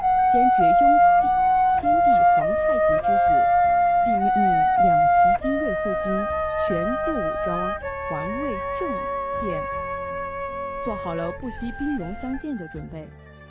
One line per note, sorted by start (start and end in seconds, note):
0.00 0.60 F#5
0.60 1.20 F5
1.20 1.80 F#5
1.82 2.41 F5
2.41 3.01 D#5
3.02 4.18 F5
4.18 4.77 F#5
4.77 5.37 F5
5.40 7.80 D#5
7.81 11.41 C#5